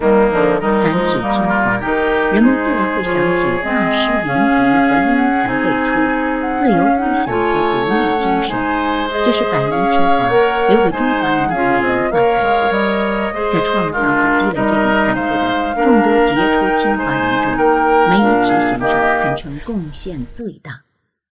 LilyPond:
<<
  \new Staff \with { instrumentName = "flute" } { \time 4/4 \tempo 4 = 99 dis'4 ais'2. | c''4 cis''4 dis''4 f''4~ | f''8 fis''8 gis''4. fis''8 f''8 fis''8 | gis''4 fis''4 gis''4 dis''4 |
f''4 fis''4 gis''8 fis''8 f''8 dis''8 | f''4 dis''2 ais'4 | dis''4 f''2 g''4 | gis''4 g''4 f''4 dis''4 | }
  \new Staff \with { instrumentName = "oboe" } { \time 4/4 ais4 dis'4. f'8 g'4 | gis'1~ | gis'1 | cis''2 c''2 |
cis''2 c''4 gis'4 | cis''2 c''4 f'4 | ais'4 c''4 ais'2 | c''4 ais'4. gis'8 g'4 | }
  \new Staff \with { instrumentName = "clarinet" } { \time 4/4 g8 f8 g8 gis8 ais4 dis'4~ | dis'4 f'4 c'4 cis'4~ | cis'4 dis'2 cis'8 dis'8 | f'4 dis'8 cis'8 dis'4 gis'4~ |
gis'4 ais'4 dis'4 f'4 | ais'2 gis'4 d'4 | dis'2 d'4 dis'4~ | dis'2 d'4 ais4 | }
  \new Staff \with { instrumentName = "bassoon" } { \time 4/4 dis8 d8 dis8 f8 g4 dis4 | gis4 f4 gis4 cis'4~ | cis'4 c'2 cis'4 | a2 gis2 |
cis'4 ais4 gis4 cis'8 c'8 | ais8 gis8 g4 gis2 | g4 gis4 ais4 dis4 | gis4 ais4 ais,4 dis4 | }
>>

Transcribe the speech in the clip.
谈起清华。人们自然会想起大师云集和英才辈出、自由思想和独立精神，这是百年清华留给中华民族的文化财富。在创造和积累这笔财富的众多杰出清华人中，梅贻琦先生堪称贡献最大。